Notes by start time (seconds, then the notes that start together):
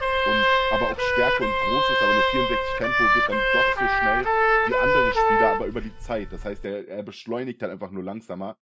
0.00 C5
0.97 B4
1.40 C5
2.82 D5
3.31 C5
3.76 G4
4.24 A4
4.70 B4
5.15 A4